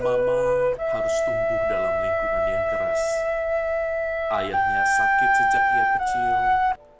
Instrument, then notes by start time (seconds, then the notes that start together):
flute
0.00 B4
0.77 E5
4.51 G5
5.98 F#5